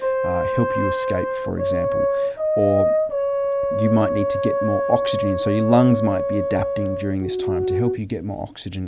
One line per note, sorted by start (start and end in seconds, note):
0.00 1.55 C5
1.56 2.34 C#5
2.36 3.10 D#5
3.10 7.19 C#5
7.21 7.98 F#4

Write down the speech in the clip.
uh, help you escape, for example. Or you might need to get more oxygen in. So your lungs might be adapting during this time to help you get more oxygen